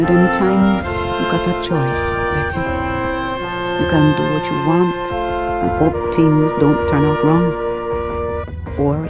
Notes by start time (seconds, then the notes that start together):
0.01 F3 C4 A4 F5
0.42 G3 A#4
0.83 A3 F4 C5
1.67 A#3 G5
1.73 D5
2.52 C4 E4 C5
3.34 F3 F4
3.41 A5
5.08 A3 F5
5.91 A#3 A#4 D5